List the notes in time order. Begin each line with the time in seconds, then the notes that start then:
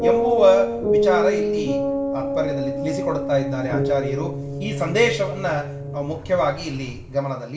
0.00 A#3
0.83 G#3
1.65 C#4
3.70 C#3